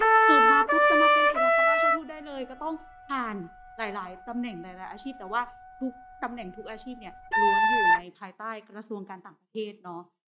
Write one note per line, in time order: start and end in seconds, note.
0.00 0.67 A4
0.68 1.35 D5
1.35 2.00 E5
2.00 7.32 F#5
7.32 7.98 A5